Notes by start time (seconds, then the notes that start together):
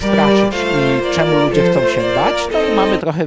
0.00 G3 G4 A#4 D5
0.49 A3 F4 C5 F5
0.99 A#3 D5
1.24 A#4
1.50 F3 A4 C5
1.77 A3 C5
1.99 A#3 D5
2.28 A#4
2.49 C4 D#4 A4 D#5